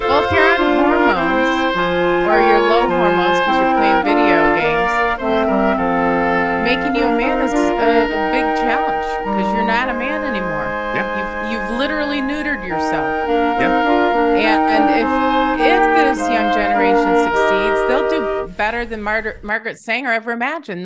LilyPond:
<<
  \new Staff \with { instrumentName = "flute" } { \time 4/4 \tempo 4 = 104 f''2 g''4 gis''4 | g''8 gis''16 ais''16 gis''4 g''4 f''4~ | f''4 e''4 f''2~ | f''2 g''2 |
ais''4 gis''2.~ | gis''2 g''4 f''4~ | f''4 g''4 gis''4 g''4 | f''2 dis''2 | }
  \new Staff \with { instrumentName = "oboe" } { \time 4/4 c''4. ais'8 c''2 | cis''4 c''4. ais'8 a'4 | d''4 c''8 ais'8 a'2 | ais'1~ |
ais'4 c''2.~ | c''2 ais'2~ | ais'2 c''4 g'4 | c''4 ais'2. | }
  \new Staff \with { instrumentName = "clarinet" } { \time 4/4 a'8 g'8 f'4 e'4 f'4~ | f'2 e'4 f'4 | ais'4 c'2. | d'8 dis'8 f'8 d'8 dis'2~ |
dis'1~ | dis'2. d'8 dis'8 | f'8 d'8 dis'2.~ | dis'4 d'4 g'2 | }
  \new Staff \with { instrumentName = "bassoon" } { \time 4/4 f'8 e'8 d'4 c'4 f4 | ais4 f4 c'4 d'4 | ais4 a8 g8 f2 | ais8 c'8 d'8 ais8 dis'2 |
g4 gis2.~ | gis2 dis'4 ais8 c'8 | d'8 ais8 dis'8 d'8 c'4 ais4 | gis4 ais4 dis2 | }
>>